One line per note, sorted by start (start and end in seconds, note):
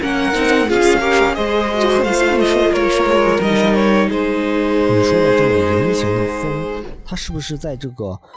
0.00 0.34 A#3
0.00 0.32 C#4
0.00 0.68 A#4
0.00 0.69 F#5
0.32 0.68 C4
0.32 0.66 D#4
0.68 1.37 C#4
0.68 1.00 F4
0.68 0.99 G#4
0.68 1.34 F5
0.99 1.34 G4
0.99 1.33 A#4
1.34 2.02 G#3
1.34 1.68 G#4
1.34 2.71 C5
1.34 2.02 D#5
1.73 2.07 F#4
2.02 2.71 A3
2.02 3.43 F4
2.02 2.38 F5
2.40 2.72 D#5
2.71 3.04 A#3
2.71 4.07 A#4
2.71 3.41 C#5
3.04 3.38 G#3
3.40 4.09 G3
3.40 6.84 D#4
3.40 3.75 D#5
3.75 4.09 C#5
4.08 6.83 G#3
4.08 6.80 G#4
4.08 6.84 C5